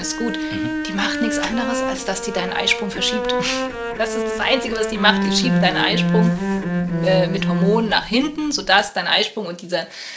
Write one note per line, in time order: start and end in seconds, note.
0.00 0.98 D#4
0.98 1.48 D4
1.51 1.96 C4
1.96 2.95 A#3
2.97 3.46 B3
3.46 3.70 C4
3.71 3.95 A#3
3.97 4.42 A3
4.42 4.66 A#3
4.70 4.94 A3
4.96 5.43 G3
5.43 5.66 F3
5.66 5.90 D#3
5.90 6.37 F3
6.37 6.62 G3
6.63 6.88 F3
6.89 7.38 E3
7.38 7.88 F3